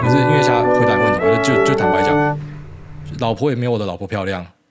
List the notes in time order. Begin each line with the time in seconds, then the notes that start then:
0.00 B2 D4 F#4 B4
0.62 B3 D5
1.18 A3 C#4 A4 E5
1.52 G3
1.77 F#3 D4 F#5
2.05 D3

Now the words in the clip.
可是因为现在回答你问题嘛，就就就坦白讲，老婆也没有我的老婆漂亮，